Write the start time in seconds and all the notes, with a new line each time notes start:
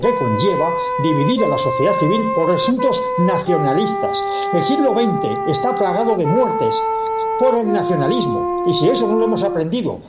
0.01 B4
1.35 C5
2.76 B4
3.43 G4
6.21 A4
7.59 F4